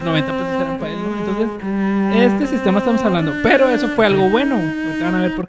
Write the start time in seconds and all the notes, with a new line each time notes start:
0.00 C4
0.79 G#3
1.62 G3
2.41 C4
3.19 D4
4.00 D#4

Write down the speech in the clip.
90 pesos eran para él, ¿no? Entonces, este sistema estamos hablando. Pero eso fue algo bueno, güey. Ahorita van a ver por